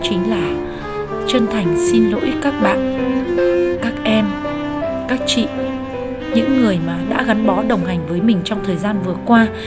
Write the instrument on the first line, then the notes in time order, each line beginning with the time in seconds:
viola
0.00 F4
0.81 G#4
1.07 G4
1.63 F4
2.14 D#4
2.44 D4
2.71 C4
3.24 F4
3.78 D4
4.84 C4
6.20 D#4
6.75 C4